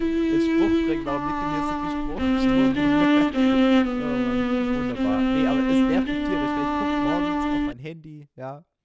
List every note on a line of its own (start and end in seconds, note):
0.00 1.05 E4
1.05 2.15 D4
2.18 2.73 C4
2.75 3.30 D4
3.34 3.84 C4
3.84 4.94 B3
4.95 6.05 C4
6.06 7.71 D4